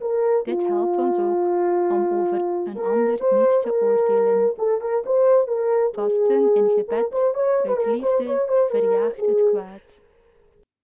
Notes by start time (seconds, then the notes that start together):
0.00 A#4
0.47 F4
2.75 A#4
3.20 C5
3.64 A#4
4.58 A4
4.80 A#4
5.05 C5
5.47 A#4
5.93 G#4
6.88 A#4
7.11 C5
7.34 C#5
7.67 B4
7.76 A#4
8.02 C5
8.25 C#5
8.48 C5
8.70 A#4
9.18 G#4